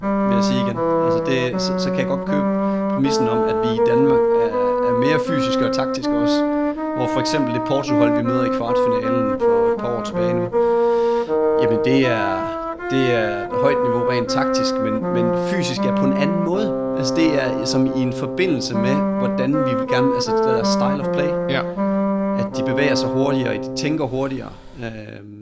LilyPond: \new Staff \with { instrumentName = "bassoon" } { \time 4/4 \tempo 4 = 80 g4 e4 fis4 g4 | a4 ais4 b4 c'4 | d'4 dis'4. d'8 c'8 b8 | c'8 ais8 gis8 f8 ais4 dis4 |
e'4 f'4 b4 c'4 | f4 g4 c2~ | c4 g4 c'8 b8 a8 g8 | f4 g4 c2 | }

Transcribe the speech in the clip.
vil jeg sige igen. Altså det, så, så kan jeg godt købe præmissen om, at vi i Danmark er, er mere fysiske og taktiske også. Hvor for eksempel det Porto-hold, vi møder i kvartfinalen for et par år tilbage nu, jamen det er, det er et højt niveau rent taktisk, men, men fysisk er på en anden måde. Altså det er som i en forbindelse med, hvordan vi vil gerne, altså der er style of play, Ja at de bevæger sig hurtigere, de tænker hurtigere, øh,